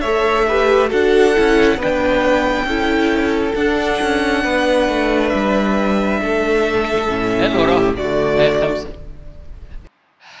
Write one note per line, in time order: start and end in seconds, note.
0.00 0.91 A3
0.00 0.47 A4
0.00 0.44 C#5
0.00 0.88 E5
0.47 0.89 G4
0.47 0.89 B4
0.89 1.36 D4
0.89 1.33 F#4
0.89 1.77 A4
0.89 1.80 F#5
1.34 1.76 C#4
1.34 1.78 E4
1.76 2.64 B3
1.76 2.68 D4
1.76 2.65 B4
1.76 3.55 G5
2.64 3.52 C#4
2.64 3.55 E4
2.64 4.43 A4
3.55 3.99 D4
3.55 7.07 D4
3.55 5.28 F#5
4.01 4.44 C#4
4.43 4.88 B3
4.43 6.20 B4
4.88 5.32 A3
5.28 6.21 G3
5.28 7.93 E5
6.21 7.08 A3
6.21 7.52 A4
7.07 7.95 A2
7.07 7.96 C#4
7.52 7.97 G4
7.95 8.84 D3
7.95 8.87 A3
7.95 8.85 F#4
7.95 8.84 D5